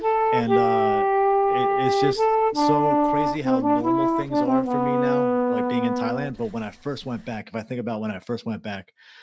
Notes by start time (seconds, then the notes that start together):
0.00 A4
0.45 G4
2.15 A4
2.52 D4
3.42 C4
3.61 D4
3.81 E4
4.28 D4
4.46 C4
4.64 B3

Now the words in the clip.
and uh, it, it's just so crazy how normal things are for me now, like being in Thailand. But when I first went back, if I think about when I first went back,